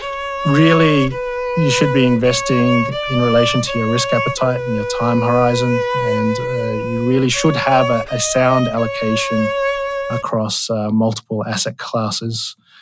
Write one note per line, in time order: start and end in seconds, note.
0.00 1.10 C#5
1.10 2.20 B4
2.24 2.91 C#5
2.91 3.65 D5
3.66 4.36 C#5
4.36 7.29 B4
7.33 8.06 C#5
8.08 8.77 D#5
8.77 10.23 C#5